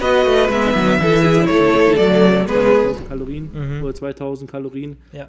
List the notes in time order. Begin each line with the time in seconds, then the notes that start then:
0.00 B3 F#4 B4 D#5
0.25 A3
0.48 G#3 B3 E5
0.74 F#3
0.98 E3 E4 A4
1.21 G#4
1.46 A3 A4 C#5
1.96 F#3 A3 D5
2.45 G#3 B3 G#4 B4